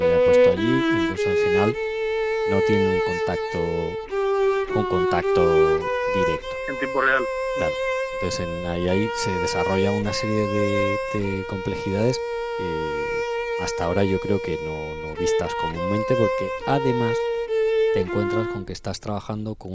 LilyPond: \new Staff \with { instrumentName = "violin" } { \time 4/4 \tempo 4 = 103 b4 e'4 gis'4 a'4~ | a'2. g'4 | fis'4 g'4 b'4 c''4~ | c''2.~ c''16 ais'8.~ |
ais'4~ ais'16 c''2 ais'8.~ | ais'1~ | ais'2 a'8 ais'8 c''4~ | c''8 ais'4. a'4 f'4 | }